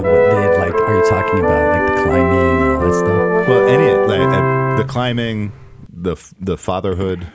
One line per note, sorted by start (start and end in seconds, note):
0.00 0.71 G#3
0.00 0.70 B3
0.00 0.69 B4
0.00 0.35 E5
0.35 0.70 D5
0.70 1.40 A3
0.70 1.39 E4
0.70 1.76 A4
0.70 1.41 C5
1.40 2.09 B3
1.40 2.09 D4
1.40 2.10 D5
1.77 2.79 G4
2.09 2.78 C4
2.09 3.13 C4
2.09 2.79 E5
2.79 3.46 F3
2.79 3.46 A4
2.79 4.18 D5
3.13 3.28 B3
3.28 3.45 A3
3.46 4.15 G3
3.46 4.17 B3
3.46 4.84 G4
4.15 4.84 C3
4.15 4.86 E4
4.15 4.86 C5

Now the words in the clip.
What they had like, are you talking about like the climbing and all that stuff? Well, any like uh, the climbing, the the fatherhood.